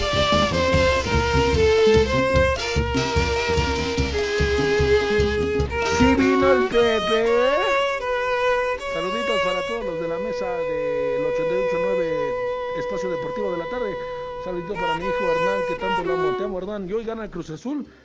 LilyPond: \new Staff \with { instrumentName = "violin" } { \time 4/4 \tempo 4 = 116 d''4 c''4 ais'4 a'4 | c''4 ais'2. | gis'2. ais'4 | fis'4 dis''4 cis''4. b'8~ |
b'4 cis''2 b'4~ | b'1~ | b'1~ | b'8 ais'8 b'4. ais'8 fis'4 | }